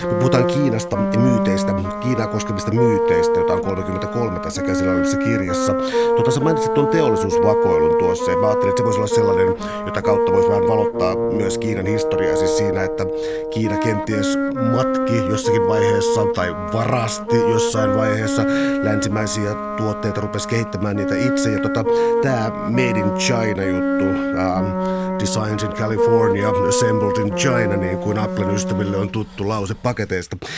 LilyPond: \new Staff \with { instrumentName = "bassoon" } { \time 4/4 \tempo 4 = 66 f4 g4 gis4 ais4 | gis4 cis'4 c'8 ais8 a4 | ais4 b4 ais8 gis8 ais4 | ais,4 dis2 dis'8 cis'8 |
c'4 ais4 gis4 ais8 c'8 | cis'4 gis2 cis'4 | ais8 gis8 fis4 cis'4 fis4 | gis8 ais8 b4 f4 fis4 | }